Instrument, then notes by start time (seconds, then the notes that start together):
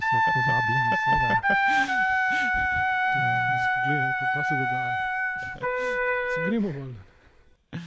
trumpet
0.00 A5
1.42 G5
1.87 F#5
5.61 B4